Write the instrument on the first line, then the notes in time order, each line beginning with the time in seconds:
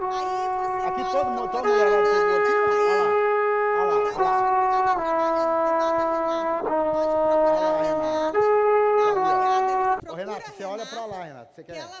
trombone
0.00 F#4
1.63 G#4
4.17 F#4
4.97 E4
6.67 D#4
8.33 G#4
9.15 F#4